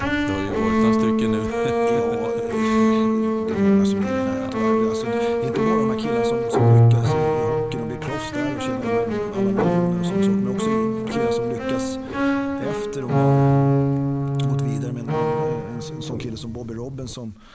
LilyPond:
\new Staff \with { instrumentName = "double bass" } { \time 4/4 \tempo 4 = 119 d'4 a2 ais4~ | ais4 a2 g4 | c'4 a4 ais4 a4 | ais4 ais,4 dis2 |
dis'8 d'8 c'8 ais8 gis8 g8 f4 | g4 a4 ais4 c'4 | cis'4 gis4 cis2~ | cis2 dis2 | }